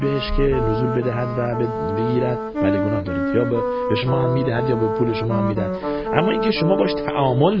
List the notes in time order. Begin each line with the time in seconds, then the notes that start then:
0.00 G#3
0.50 A3
0.99 G#3
1.51 A3
2.53 D4
3.04 C#4
3.53 B3
4.05 E3
4.52 A3
5.28 G3
5.54 F#3
5.80 D3
6.03 A3
6.53 D3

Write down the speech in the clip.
بهش که نزول بدهد و بگیرد ولی گناه دارید. یا به شما هم می‌دهد یا به پول شما هم می‌دهد. اما اینکه شما باش تعامل